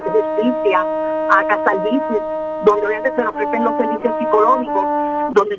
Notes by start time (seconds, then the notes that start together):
0.00 D#4
3.33 D4
4.00 D#4
4.65 D4